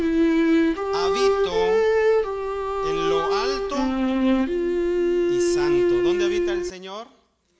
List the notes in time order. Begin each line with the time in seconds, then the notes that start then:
0.00 E4
0.76 G4
1.51 A4
2.23 G4
3.73 C4
4.46 F4